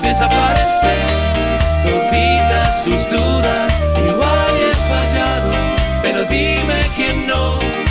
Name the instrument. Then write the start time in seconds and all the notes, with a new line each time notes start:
flute
0.00 G5
0.47 F5
0.98 E5
1.89 F5
2.89 E5
3.79 D5
4.76 E5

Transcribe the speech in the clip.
desaparecer toditas tus dudas. Igual y he fallado, pero dime que no